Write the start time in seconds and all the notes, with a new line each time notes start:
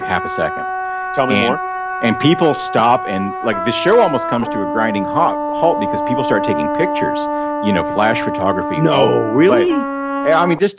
0.00 F#4
3.51 E4
4.44 D4
9.68 C#4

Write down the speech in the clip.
half a second. Tell me and, more. And people stop, and like the show almost comes to a grinding halt, halt because people start taking pictures. You know, flash photography. No, Oh, really? like- I mean, just